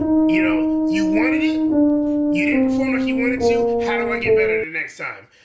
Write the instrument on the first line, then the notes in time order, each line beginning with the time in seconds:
tuba
0.00 D#4
1.71 D4
2.52 C4
3.40 A#3
4.25 A3